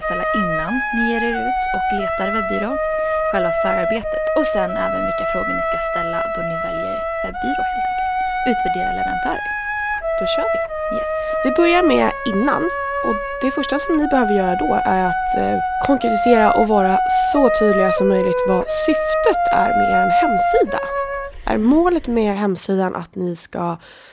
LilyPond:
\new Staff \with { instrumentName = "flute" } { \time 4/4 \tempo 4 = 90 dis''4 gis''4 fis''4 e''4 | dis''4 e''4 dis''4 e''4~ | e''2. fis''4~ | fis''2 gis''4 e''4 |
dis''2 cis''2~ | cis''4 fis''2. | f''4 fis''4 dis''4 b'4 | dis''4 f''2 cis''4 | }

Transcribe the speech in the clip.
ställa innan ni ger er ut och letar webbyrå, själva förarbetet och sen även vilka frågor ni ska ställa då ni väljer webbyrå helt enkelt. Utvärdera leverantörer. Då kör vi. Yes. Vi börjar med innan. Och det första som ni behöver göra då är att eh, konkretisera och vara så tydliga som möjligt vad syftet är med er hemsida. Är målet med hemsidan att ni ska